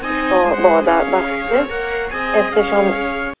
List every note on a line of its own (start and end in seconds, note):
0.00 0.42 C4
0.00 0.44 D#4
0.00 0.44 D#5
0.00 0.53 G#5
0.44 0.85 G#3
0.44 1.69 G#4
0.44 0.86 C5
0.53 0.84 F#5
0.85 1.47 C#4
0.85 2.13 C#5
0.85 1.69 F5
1.49 1.69 C4
1.69 2.11 A#3
1.69 2.10 A#4
1.69 2.10 F#5
2.10 2.51 C4
2.10 3.34 G#4
2.10 2.55 D#5
2.10 2.51 G#5
2.51 3.34 C#4
2.51 3.34 C#5
2.51 3.34 F5